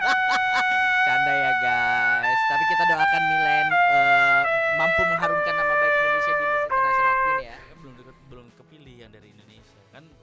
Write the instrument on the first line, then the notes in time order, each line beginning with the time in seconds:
trumpet
0.00 F#5
2.22 A5
2.98 G5
3.70 F5
4.44 E5
5.21 D5
6.70 C5